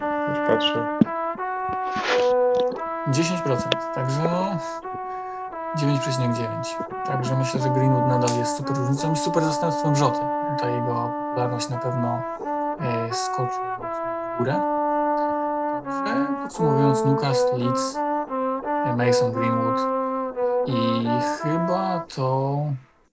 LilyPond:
\new Staff \with { instrumentName = "trombone" } { \time 4/4 \tempo 4 = 87 d'4. e'8 fis'4 b4 | e'2. fis'4 | e'2 fis'8 e'8 d'4~ | d'8 cis'8 d'2.~ |
d'4 e'4 d'8 e'8 fis'4 | e'4 d'2 cis'4 | a4 b8 c'8 d'8 c'8 d'8 b8 | c'4. b8 c'8 d'8 e'4 | }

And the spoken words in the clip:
Już patrzę. 10%, także no 9,9. Także myślę, że Greenwood nadal jest super różnicą i super zastępstwem Rzoty. Ta jego popularność na pewno e, skoczy mocno w górę. Także podsumowując, Newcastle, Leeds, e, Mason Greenwood i chyba to,